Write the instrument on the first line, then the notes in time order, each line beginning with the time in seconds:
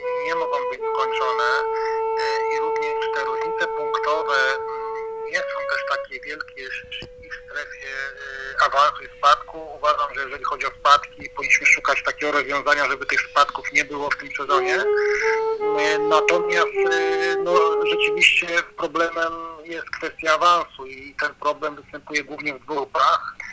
saxophone
0.00 B4
0.77 A4
5.32 C#5
6.07 B4
14.46 F#4
14.81 G#4
15.19 A4
15.57 G#4
16.71 G4
17.48 G#4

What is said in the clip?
nie mogą być dokończone i również te różnice punktowe mm, nie są też takie wielkie strefie y, awansu i spadku. Uważam, że jeżeli chodzi o spadki, powinniśmy szukać takiego rozwiązania, żeby tych spadków nie było w tym sezonie. E, Natomiast e, no, rzeczywiście problemem jest kwestia awansu i ten problem występuje głównie w dwóch grupach.